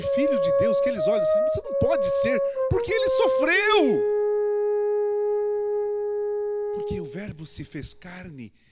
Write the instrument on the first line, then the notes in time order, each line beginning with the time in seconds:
horn
0.00 C#5
0.96 D#5
1.62 C#5
2.54 C5
2.72 A#4
2.88 C5
3.52 G#4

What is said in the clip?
filho de Deus, que eles olham assim, você não pode ser, porque ele sofreu. Porque o Verbo se fez carne,